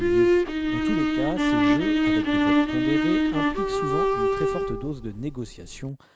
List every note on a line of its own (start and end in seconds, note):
0.00 0.44 F4
0.48 1.36 D#4
1.36 1.79 D4
1.79 2.23 D#4
2.25 2.67 D4
2.67 3.33 D#4
3.33 3.54 D4
3.54 4.87 G4